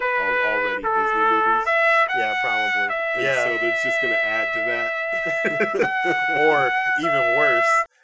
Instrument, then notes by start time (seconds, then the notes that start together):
trumpet
0.00 B4
0.83 A4
1.65 E5
2.08 F#5
2.89 E5
5.81 F#5
7.02 E5